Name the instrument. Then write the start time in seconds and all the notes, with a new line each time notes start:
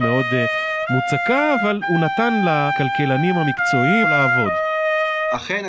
trumpet
0.00 D#5
0.86 F5
1.80 G5
3.57 F5
4.45 D#5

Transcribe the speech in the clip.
מאוד uh, מוצקה, אבל הוא נתן לכלכלנים המקצועיים לעבוד. אכן